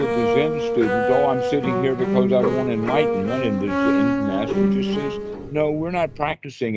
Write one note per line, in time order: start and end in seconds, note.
0.00 0.82 A#3
0.83 1.63 B3
1.63 2.02 F#3
2.02 2.43 G3
2.46 2.87 G#3
2.89 3.26 A#3
3.26 3.67 C4
3.67 4.49 C#4
4.51 4.92 G3
4.93 5.34 G#3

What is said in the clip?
of the Zen student, oh, I'm sitting here because I want enlightenment. And the Zen master just says, no, we're not practicing